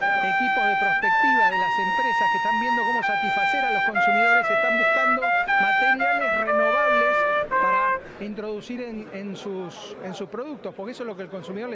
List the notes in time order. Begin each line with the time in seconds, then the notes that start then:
0.00 G5
1.01 A5
1.51 A#5
3.02 G5
3.94 F5
4.43 E5
5.21 F5
5.46 G5
5.99 F5
6.20 E5
6.46 D5
7.51 C5